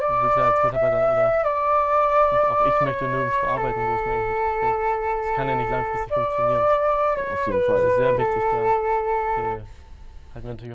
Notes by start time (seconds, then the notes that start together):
0.00 D5
0.72 E5
1.44 D5
2.85 C#5
3.56 A4
6.09 D5
7.16 C#5
7.51 B4
8.18 A4